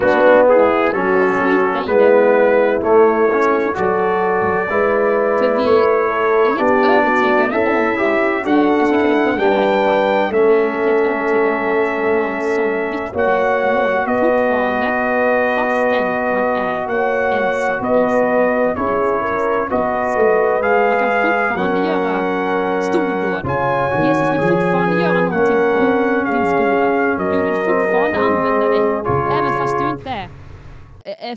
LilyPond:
<<
  \new Staff \with { instrumentName = "trumpet" } { \time 4/4 \tempo 4 = 64 fis'8 gis'8 a'4 b'4 cis''4 | d''2 cis''4 d''4 | e''4 fis''4 g''4 e''4~ | e''2 fis''4 dis''4~ |
dis''2 fis''4 dis''4 | cis''4 dis''4 f''4 fis''4~ | fis''4 gis''2 fis''4 | f''4 dis''2 cis''4 | }
  \new Staff \with { instrumentName = "horn" } { \time 4/4 d'8 e'8 fis'4 e'2 | a'4 b'4. a'8 g'8 fis'8 | e'4 a'4 b'4 a'4~ | a'2 cis''4 b'4~ |
b'2 cis''4 b'4 | gis'8 ais'8 b'2 ais'4~ | ais'4 cis''4. b'8 ais'4 | gis'4 ais'4 gis'2 | }
  \new Staff \with { instrumentName = "trombone" } { \time 4/4 b4 cis'4 b4 a8 cis'8 | fis'4 e'2 d'4 | a'8 g'8 fis'8 e'8 d'4 cis'4~ | cis'2 fis'2~ |
fis'1 | e'4 fis'4 gis'4 cis'4~ | cis'4 f'8 fis'8 gis'4 cis'4~ | cis'4. c'16 ais16 c'4 f'4 | }
  \new Staff \with { instrumentName = "tuba" } { \time 4/4 b4 fis4 gis4 a4 | fis4 gis4 a4 b4 | cis'4 d'4 g4 a4~ | a2 ais4 b4~ |
b2 ais4 b4 | cis'4 b8 a8 gis4 fis4~ | fis4 cis8 dis8 f4 ais8 c'8 | cis'4 fis4 gis4 cis4 | }
>>